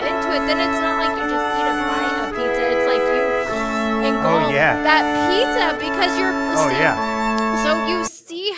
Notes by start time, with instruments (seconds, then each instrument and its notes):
0.00 double bass C#4, trombone E4, trumpet A4, violin E5
1.17 trombone D4, double bass D4, violin F#5
1.78 trombone C#4
2.31 trombone B3, double bass E4, trumpet G#4, violin E5
3.48 double bass A3, trombone C#4, trumpet A4
4.63 trombone D4, double bass D4, violin F#5
5.78 double bass C#4, trombone E4, violin A5
6.95 double bass A3, trumpet C#5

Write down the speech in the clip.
into it, then it's not like you just eat a bite of pizza. It's like you engulf Oh, yeah. that pizza because you're. Oh see- yeah. So you see